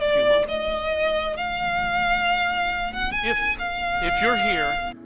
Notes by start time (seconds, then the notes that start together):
0.00 D5
0.48 D#5
1.36 F5
2.92 F#5
3.11 G#5
3.58 F5